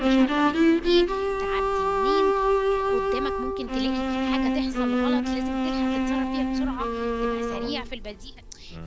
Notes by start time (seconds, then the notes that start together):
0.00 C4
0.28 D4
0.53 E4
0.84 F4
1.07 G4
3.67 C4
4.74 B3
5.23 C4
6.78 A#3